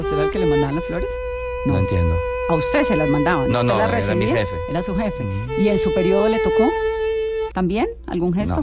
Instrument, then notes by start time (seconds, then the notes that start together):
violin
0.00 G4
0.34 A4
0.70 B4
5.47 A4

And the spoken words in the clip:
usted era el que le mandaban las flores? no, entiendo. A usted se las mandaban. No, ¿Usted no, las era mi jefe. Era su jefe. ¿Y en su periodo le tocó también algún gesto No.